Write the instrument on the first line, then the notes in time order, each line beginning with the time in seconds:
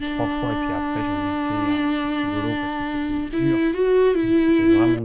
viola
0.00 D4
3.33 E4
3.73 F#4
4.14 E4